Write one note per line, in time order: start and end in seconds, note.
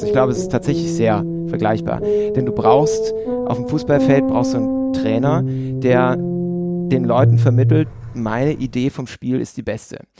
0.00 0.33 G#3
0.35 0.64 F#3
0.64 1.95 E3
2.00 2.61 G#3
2.61 3.25 A3
3.25 3.90 B3
3.93 5.22 C4
5.22 5.87 C3
5.89 7.17 F3
7.17 7.82 A#2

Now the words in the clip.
Ich glaube, es ist tatsächlich sehr vergleichbar. Denn du brauchst auf dem Fußballfeld brauchst du einen Trainer, der den Leuten vermittelt, meine Idee vom Spiel ist die beste.